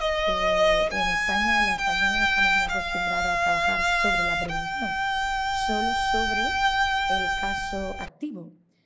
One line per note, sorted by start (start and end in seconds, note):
0.00 0.90 D#5
0.91 1.78 G#5
1.78 2.67 G5
2.68 4.47 F5
4.48 8.06 G5